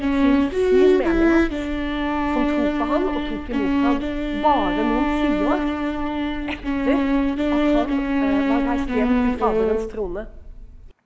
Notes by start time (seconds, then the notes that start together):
0.00 C#4
0.52 F#4
1.03 E4
1.50 D4
3.52 C#4
4.00 D4
6.63 C#4
7.37 D4
7.88 C#4
8.87 B3
9.39 A3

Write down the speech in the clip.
til sin menighet, som tro på han og tok imot han bare noen tiår etter at han eh, var reist hjem til Faderens trone.